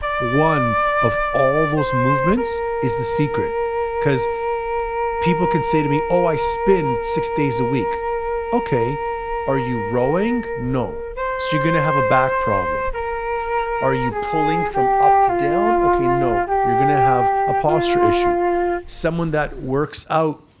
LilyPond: \new Staff \with { instrumentName = "flute" } { \time 4/4 \tempo 4 = 102 d''2. c''4 | ais'1~ | ais'1~ | ais'1~ |
ais'2. c''4~ | c''2 ais'2 | gis'4 g'4 f'2 | g'2 f'2 | }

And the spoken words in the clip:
one of all those movements is the secret. Because people can say to me, Oh, I spin six days a week. Okay. Are you rowing? No. So you're going to have a back problem. Are you pulling from up to down? Okay, no. You're going to have a posture issue. Someone that works out